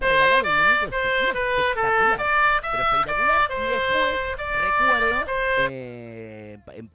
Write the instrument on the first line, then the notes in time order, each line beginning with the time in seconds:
oboe
0.01 C5
0.43 D5
0.91 C5
1.34 B4
1.75 A4
2.18 D5
2.62 E5
3.07 D5
3.49 C5
4.38 D5
5.27 C5